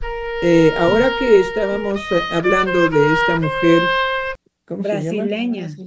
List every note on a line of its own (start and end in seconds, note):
0.02 1.94 A#4
1.94 2.42 D#5
2.43 2.65 D5
2.65 2.90 C5
2.91 3.39 A#4
3.41 4.35 C5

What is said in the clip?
Eh, ahora que estábamos eh, hablando de esta mujer brasileña.